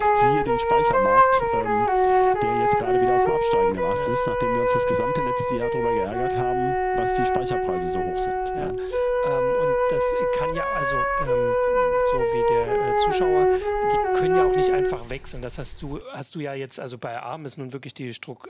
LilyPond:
\new Staff \with { instrumentName = "flute" } { \time 4/4 \tempo 4 = 128 gis'4 ais'4 c''4 ais'8 gis'8 | fis'4 gis'4 fis'4 ais'4 | b'1 | ais'4 fis'2.~ |
fis'2. b'4~ | b'2~ b'8 cis''4. | b'2 ais'4 gis'4 | fis'4 gis'4 fis'2 | }